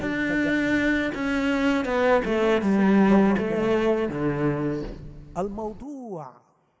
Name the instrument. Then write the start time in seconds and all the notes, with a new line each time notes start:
cello
0.00 D4
1.14 C#4
1.85 B3
2.25 A3
2.61 G3
3.37 A3
4.08 D3